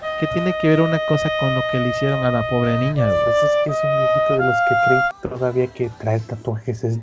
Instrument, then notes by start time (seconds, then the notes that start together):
clarinet
0.01 D#5
2.95 D5
3.67 D#5
4.38 F5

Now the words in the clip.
que tiene que ver una cosa con lo que le hicieron a la pobre niña, Pues es que es un viejito de los que creen todavía que traer tatuajes es